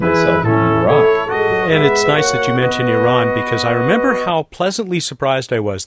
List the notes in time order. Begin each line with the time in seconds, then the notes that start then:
0.00 E3 E4 G#4 B4
0.42 A2 C#4 E4 A4
0.87 A3 E4 A4 C#5
1.28 G#3 F#4 D#5
1.48 F#3
1.69 G#3 B3 B4 E5
2.14 A#3 F#4 C#5 F#5
2.59 B3 B4 D#5